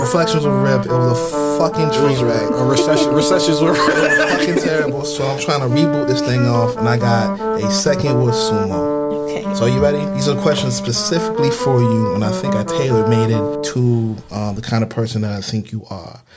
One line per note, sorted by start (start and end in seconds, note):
0.00 0.19 B3
0.19 0.41 A3
0.41 0.84 G3
0.86 1.29 E3
1.30 1.70 D3
1.70 2.13 A3
2.13 5.67 D3
5.68 6.32 D4
6.33 6.51 C#4
6.51 6.72 B3
6.75 6.96 A3
6.99 7.37 G3
7.37 7.59 A3
7.60 7.81 G3
7.85 8.03 F#3
8.03 8.24 D3
8.25 8.67 A3
8.67 9.42 D3
9.42 10.92 G3
10.93 11.13 G#3
11.13 11.34 A3
11.34 11.55 A#3
11.56 12.20 B3
12.22 12.42 F#3
12.42 12.64 G3
12.64 12.86 E3
12.87 13.29 A3
13.29 13.72 D3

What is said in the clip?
Reflections with Rip. It was a fucking It was train wreck. a recession. Recessions were. Fucking terrible. So I'm trying to reboot this thing off, and I got a second with Sumo. Okay. So are you ready? These are questions specifically for you, and I think I tailor made it to um, the kind of person that I think you are.